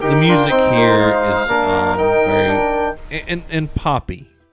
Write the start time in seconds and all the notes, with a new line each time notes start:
0.00 D#4 G4 A#4 G5
0.27 D4 F4
0.49 C4 D#4 C5
0.75 A#3
0.99 G#3 F5
1.47 A#3 D4 A#4
1.97 D#3 D#4 G5
2.46 D4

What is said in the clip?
the music here is um very and and poppy,